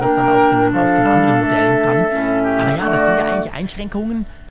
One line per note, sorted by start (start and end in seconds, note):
0.00 0.71 A#3
0.00 2.08 D4
0.00 0.69 A#4
0.00 0.70 G5
0.72 1.02 F3
0.72 2.43 A4
0.72 1.41 F5
1.02 1.37 G3
1.40 2.09 A3
1.40 2.79 E5
2.09 2.77 A2
2.09 2.78 C#4
2.43 2.77 G4
2.77 3.46 D3
2.77 3.49 A3
2.77 3.48 F#4
2.77 3.48 D5